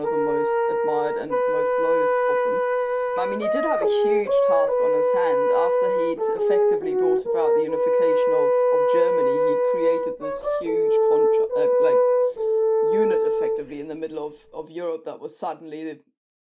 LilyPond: \new Staff \with { instrumentName = "horn" } { \time 4/4 \tempo 4 = 141 ais'2. b'4~ | b'1 | dis''4 gis'4 cis''4 b'4~ | b'2~ b'8 a'8 gis'4 |
fis'4 ais'4 b'2~ | b'1 | cis''8 d''8 a'2 b'4~ | b'4 a'2. | }